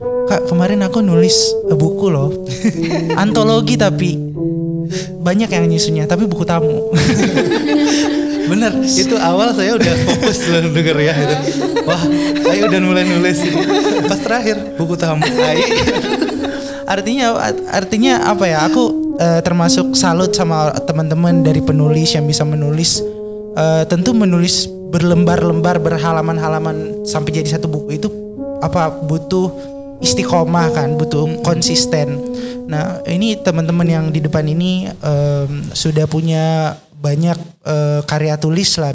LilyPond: \new Staff \with { instrumentName = "tuba" } { \time 4/4 \tempo 4 = 55 b4 a8 g8 fis8 e8 d4 | e8 fis8 gis4 a4 d'4 | c'4 b4 cis'4 d'4~ | d'4 cis'4 b4 cis'4 |
fis'8 f'8 dis'8 cis'8 c'8 gis8 cis'8 c'8 | ais4 gis4 fis4 gis4~ | gis2 cis'4. b8 | ais4 b4 cis'4 fis4 | }